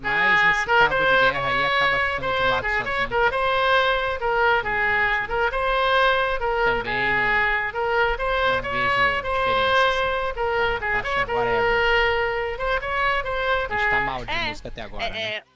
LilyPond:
\new Staff \with { instrumentName = "oboe" } { \time 4/4 \tempo 4 = 136 gis'4. ais'8 c''4 cis''4~ | cis''4 c''4 gis'8 cis''8 ais'8 c''8~ | c''4. ais'4 gis'4. | ais'8 c''2 ais'4 gis'8~ |
gis'4. ais'4 c''4 cis''8~ | cis''4 c''2~ c''8 ais'8~ | ais'8 gis'8 cis''8 ais'2~ ais'8~ | ais'8 c''8 cis''4 c''4 gis'4 | }